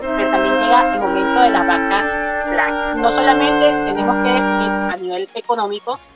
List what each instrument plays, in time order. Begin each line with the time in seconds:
0.00 bassoon C4, clarinet D#4, oboe C5, flute E5
0.53 flute F5
0.99 bassoon C#4, clarinet E4, oboe A#4, flute G5
1.46 oboe A4
1.99 clarinet D4, bassoon D4
2.46 oboe A#4
2.96 bassoon D3, oboe C5, flute F#5
3.93 bassoon G3, oboe A#4, flute G5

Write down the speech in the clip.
pero también llega el momento de las vacas black. No solamente si tenemos que definir a nivel económico,